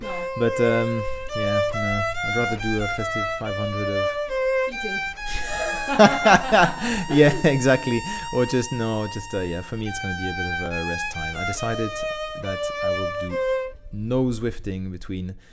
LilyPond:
\new Staff \with { instrumentName = "violin" } { \time 4/4 \tempo 4 = 140 c''2. d''4 | e''4 f''4 g''8 f''8 e''4 | d''2 c''4 g''4 | gis''2 f''4 ais''4~ |
ais''1~ | ais''2. g''4~ | g''4 gis''4 g''8 f''8 dis''4~ | dis''4 d''2 c''4 | }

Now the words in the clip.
no. But um, yeah, no, I'd rather do a festive 500 of. Eating. yeah, exactly. Or just no, just uh, yeah. For me, it's gonna be a bit of a rest time. I decided that I will do no Zwifting between